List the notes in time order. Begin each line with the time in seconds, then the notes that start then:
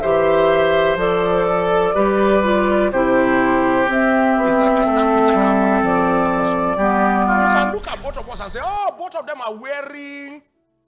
0.00 E3 G4 C5 E5
0.95 F3 A4 D5
1.47 A4
1.94 G3 G4 B4
2.43 F4
2.92 C3 E4 G4 C5
3.86 C4 E5
4.36 B3
4.84 A3 A4
5.33 G3
5.82 F3 D5
6.76 G3 B3 G4
7.27 F4